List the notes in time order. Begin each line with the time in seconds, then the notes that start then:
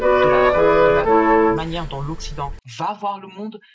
0.00 B3 F#4 B4 D5
0.27 C#5
0.52 E3 G#4 B4
1.04 A3 E4 A4 C#5